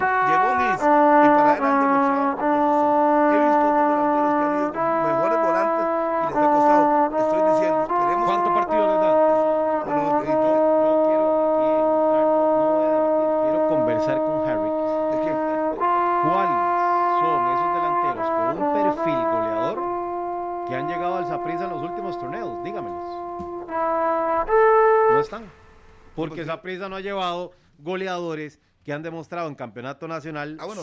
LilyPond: \new Staff \with { instrumentName = "trombone" } { \time 4/4 \tempo 4 = 76 fis'4 d'4 cis'4 d'4~ | d'2 e'2 | d'4 dis'4 f'4 dis'4~ | dis'8 d'8 dis'2.~ |
dis'1 | f'2. e'8 d'8 | e'4 f'2.~ | f'2 e'4 a'4 | }